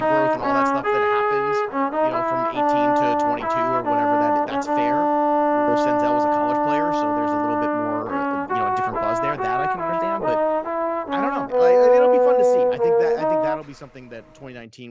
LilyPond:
\new Staff \with { instrumentName = "trombone" } { \time 4/4 \tempo 4 = 141 dis'4 cis'4 gis'2 | cis'8 dis'8 e'4 d'2 | e'4 d'4. cis'8 d'4~ | d'1~ |
d'2. cis'4 | fis'4 e'4 fis'4 e'4 | dis'4 e'4 cis'4 b4~ | b2 ais4 dis'4 | }